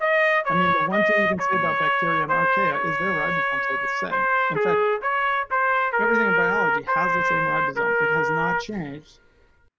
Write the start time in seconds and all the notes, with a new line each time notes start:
0.00 D#5
0.45 C#5
0.91 D#5
1.38 C#5
2.28 C5
2.72 C#5
4.10 C5
4.55 G#4
5.02 C#5
5.50 C5
5.92 A#4
6.87 C5
7.75 A#4